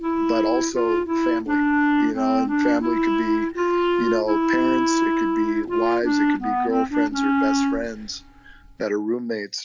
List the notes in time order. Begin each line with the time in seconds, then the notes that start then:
0.00 E4
0.72 F4
1.05 E4
1.45 D4
2.13 C4
2.47 D4
2.80 E4
3.54 F4
4.24 E4
5.67 F4
6.02 D4
6.39 B3
6.68 C4
6.90 D4
7.10 C#4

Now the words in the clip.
but also family. You know, and family could be, you know, parents. It could be wives. It could be girlfriends or best friends that are roommates.